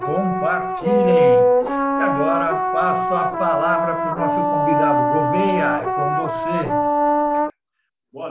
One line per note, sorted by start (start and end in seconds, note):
0.00 0.82 F#4
0.82 1.65 B3
1.67 2.49 C#4
2.49 3.32 F#4
3.32 4.16 E4
4.16 5.83 D4
5.84 6.24 F#4
6.24 6.66 E4
6.67 7.50 D4